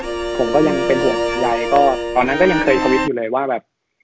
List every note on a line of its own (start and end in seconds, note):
0.00 2.23 A#3
0.00 2.25 F4
0.00 2.25 D5
0.00 2.25 A#5
2.25 3.08 D#4
2.25 2.46 D#4
2.25 2.67 A#4
2.25 2.65 G5
2.46 2.67 D4
2.65 3.08 C4
2.65 3.08 C5
2.65 3.08 A5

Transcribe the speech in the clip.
ผมก็ยังอืมเป็นห่วงเป็นใยก็ตอนนั้นก็ยังเคยทวิตอยู่เลยว่าแบบ